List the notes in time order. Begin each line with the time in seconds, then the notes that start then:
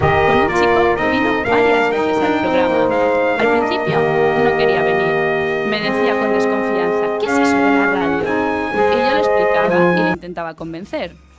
0.00 D#3 G4 A#4 D#5
0.48 A#3 F4 D5
0.96 C4 D#4 D#5
1.21 A4
1.44 A#3 D4 A#4 F5
1.91 D#4 G5
2.20 D4
2.43 C4 C5
2.67 A#3
2.89 G#3 F5
3.40 A#3 D4 A#4
3.61 D#5
3.87 D#3 A#3 G4
5.80 G#3 C4 G#4
7.24 C#4 F5
7.99 F#5
8.23 C4 D#4 G#5
8.71 G#3 G#4 C5
9.22 D#5
9.66 F3 F4 G#5
9.92 D#4